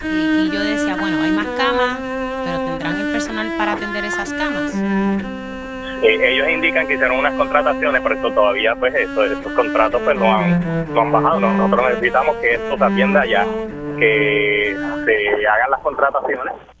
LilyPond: \new Staff \with { instrumentName = "cello" } { \time 4/4 \tempo 4 = 127 dis'4 d'4 dis'4 b4 | c'2 d'4 e'4 | f'4 d'4 g4 c'4~ | c'1~ |
c'2. cis'4 | d'4 a8 g8 f8 e8 d4 | g4 a8 ais4 a8 g4 | a4 d2 d'4 | }